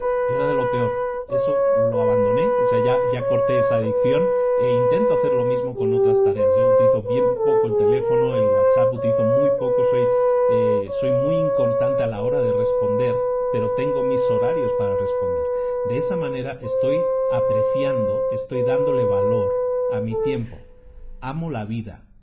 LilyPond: \new Staff \with { instrumentName = "horn" } { \time 4/4 \tempo 4 = 94 b'2 cis''4 b'4~ | b'4 cis''4 b'2~ | b'4 g'4 c''4 b'8 a'8 | gis'8 ais'8 c''4 cis''4 b'4~ |
b'4 cis''2 b'4~ | b'1~ | b'2 c''2~ | c''4 b'2~ b'8 a'8 | }